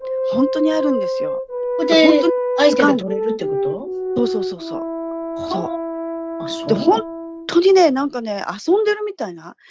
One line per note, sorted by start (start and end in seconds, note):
0.00 1.48 C5
1.48 3.00 B4
3.05 3.39 A4
3.39 3.77 G4
3.82 4.56 F#4
4.56 7.59 E4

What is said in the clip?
本当にあるんですよ。こ本当に相手が取れるってこと？そうそうそうそう。そうはあ。あ、そで、う。本当にね、なんかね、遊んでるみたいな。